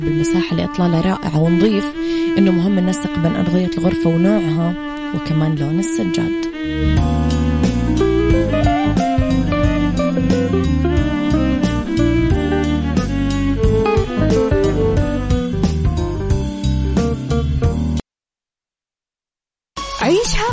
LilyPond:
\new Staff \with { instrumentName = "viola" } { \time 4/4 \tempo 4 = 124 e'4 d'2 e'8 d'8 | e'4. d'2 e'8~ | e'4. d'2 e'8~ | e'4. dis'4 b4.~ |
b8 e'4 d'4 c'4 d'8~ | d'8 c'2 d'4 c'8 | d'8 e'4 d'4 cis'16 b16 cis'4 | a4 b8 a8 g8 a8 b4 | }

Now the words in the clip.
بالمساحة لإطلالة رائعة ونضيف أنه مهم ننسق بين أرضية الغرفة ونوعها وكمان لون السجاد. عيشها